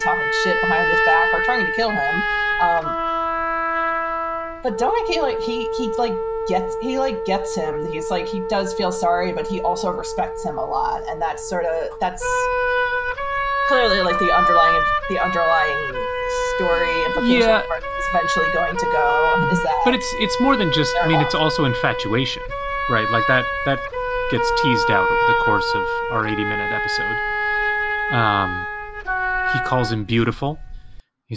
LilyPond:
\new Staff \with { instrumentName = "oboe" } { \time 4/4 \tempo 4 = 64 a'2 gis'4 e'4~ | e'4 a'2.~ | a'1~ | a'4 b'4 cis''4 d''4 |
cis''4 b'2 cis''4 | ais'4 b'2. | cis''4. b'8 ais'2 | gis'2. fis'4 | }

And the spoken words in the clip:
talking shit behind his back or trying to kill him. Um but Domeki like he he like gets he like gets him. He's like he does feel sorry, but he also respects him a lot. And that's sort of that's clearly like the underlying the underlying story implication Yeah. of where it's eventually going to go is that But it's it's more than just. I mean, not. it's also infatuation, right? Like that that gets teased out over the course of our 80 minute episode. Um, he calls him beautiful. He